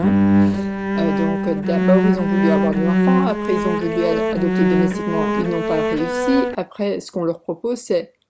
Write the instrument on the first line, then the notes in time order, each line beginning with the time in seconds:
cello
0.01 G2
0.54 G3
1.63 F#3
2.17 G3
2.74 F#3
3.28 G#3
3.82 A3
4.36 F#3
4.93 G#3
5.45 A3
5.97 B3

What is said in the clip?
hein. Euh, donc, d'abord, ils ont voulu avoir des enfants. Après, ils ont voulu adopter domestiquement. Ils n'ont pas réussi. Après, ce qu'on leur propose, c'est